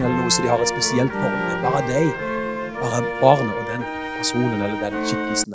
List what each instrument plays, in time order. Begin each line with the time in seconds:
0.00 double bass F3, cello F4, saxophone A4, trumpet C5
0.54 double bass A#3, saxophone A#4, trumpet D5
0.81 double bass A3
1.07 double bass G3, saxophone D4, cello G4, trumpet A#4
1.37 double bass F3
1.61 double bass D#3, saxophone G4, trumpet C5
1.92 saxophone A#4
2.15 double bass A3, cello F4, saxophone C5
2.72 double bass A#3, saxophone A#4, trumpet D5
3.80 cello D#4, double bass D#4, trumpet G5
4.90 double bass A3, saxophone C5, trumpet F#5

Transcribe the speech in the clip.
eller noe som de har et spesielt forhold til. Bare de, bare barnet og den personen eller den skikkelsen